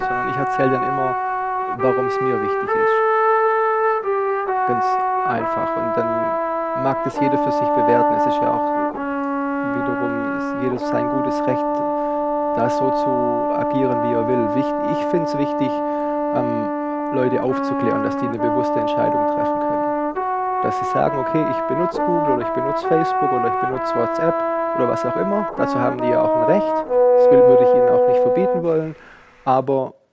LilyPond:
\new Staff \with { instrumentName = "trombone" } { \time 4/4 \tempo 4 = 67 fis'2 g'4 a'4~ | a'8 g'8 fis'4 e'2 | d'2 cis'2 | d'1~ |
d'2.~ d'8 cis'8~ | cis'8 d'2 fis'4 e'8~ | e'8 d'8 e'8 fis'4 e'4.~ | e'8 cis'8 dis'4 b2 | }